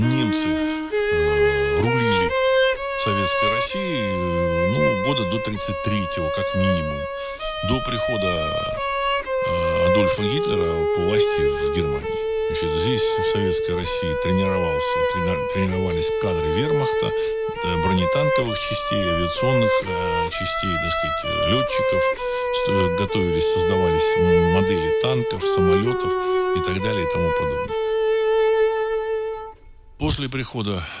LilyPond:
\new Staff \with { instrumentName = "violin" } { \time 4/4 \tempo 4 = 65 dis'4 gis'4 ais'8 c''8 cis''4 | c''2 cis''2 | dis''4. cis''8 c''4 gis'4~ | gis'4 a'2 b'4~ |
b'4 a'2 ais'8 c''8 | d''4 c''8 ais'8 e''4 d''8 c''8 | b'4 a'2~ a'8 g'8 | fis'4 b'4 a'2 | }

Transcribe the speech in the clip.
немцы э, рулили Советской России, ну, года до 33-го, как минимум, до прихода э, Адольфа Гитлера к власти в Германии. Значит, здесь, в Советской России, тренировался, тренировались кадры вермахта, бронетанковых частей, авиационных э, частей, так сказать, летчиков, готовились, создавались модели танков, самолетов и так далее и тому подобное. После прихода